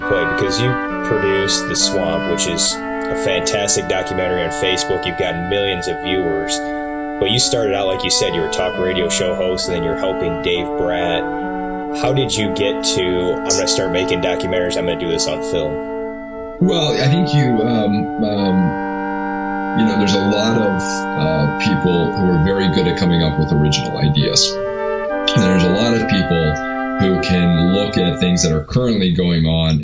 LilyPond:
<<
  \new Staff \with { instrumentName = "flute" } { \time 4/4 \tempo 4 = 67 d''2 e''2 | fis''1~ | fis''4.~ fis''16 e''2 fis''16~ | fis''4.~ fis''16 e''2~ e''16~ |
e''2~ e''8 fis''4.~ | fis''8 g''2.~ g''8~ | g''2. d''4~ | d''4 e''2. | }
  \new Staff \with { instrumentName = "oboe" } { \time 4/4 fis'8 g'8 a'4 b'4 a'4~ | a'1~ | a'8. b'2 a'4~ a'16~ | a'1~ |
a'1~ | a'8 ais'2.~ ais'8~ | ais'2.~ ais'8 a'8 | g'1 | }
  \new Staff \with { instrumentName = "clarinet" } { \time 4/4 d'2. cis'4 | d'1~ | d'2~ d'8. cis'4 d'16~ | d'4.~ d'16 cis'2~ cis'16~ |
cis'2~ cis'8 d'4.~ | d'1~ | d'2. g'4 | d'4 c'2. | }
  \new Staff \with { instrumentName = "bassoon" } { \time 4/4 b4 fis4 g4 a4 | d2~ d8. d'4~ d'16~ | d'16 cis'8 b8 a8 g4 a4 d16~ | d16 e8 fis8 d8 a2~ a16~ |
a2~ a8 d4.~ | d8 g2.~ g8~ | g2.~ g8 a8 | b4 c'2. | }
>>